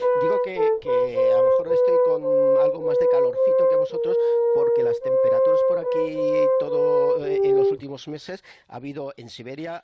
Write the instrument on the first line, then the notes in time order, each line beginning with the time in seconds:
horn
0.00 B4
0.55 A4
0.85 B4
1.13 C5
1.65 B4
2.21 C5
2.80 B4
3.34 C5
3.90 A#4
5.01 C5
5.82 B4
6.14 C5
6.66 B4
7.21 G4